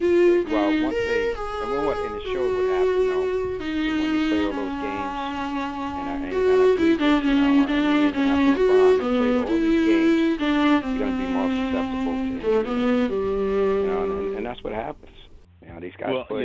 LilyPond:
\new Staff \with { instrumentName = "viola" } { \time 4/4 \tempo 4 = 133 f'4 dis'4 ais'4 gis'4~ | gis'4 fis'2. | dis'2 cis'2~ | cis'2 fis'4 e'8 d'8 |
cis'4 d'4 cis'4 fis'4 | b4 e'2 d'4 | c'2.~ c'8 a8 | b4 g2. | }